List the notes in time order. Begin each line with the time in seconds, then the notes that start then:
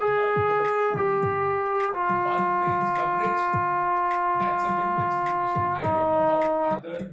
0.00 G#4
0.96 G4
1.94 F4
5.82 D#4